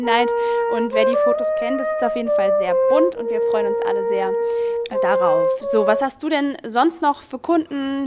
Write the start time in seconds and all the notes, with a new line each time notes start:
0.02 A#4
0.91 C5
1.13 D5
1.34 D#5
2.25 D5
2.66 C5
3.15 A#4
4.91 C5
5.60 C#5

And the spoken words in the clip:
Night. Und wer die Fotos kennt, das ist auf jeden Fall sehr bunt und wir freuen uns alle sehr, darauf. So, was hast du denn sonst noch für Kunden?